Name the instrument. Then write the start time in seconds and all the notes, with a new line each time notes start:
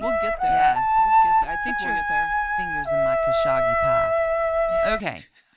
flute
0.00 E5
0.38 F#5
0.74 A5
1.45 G#5
2.85 E5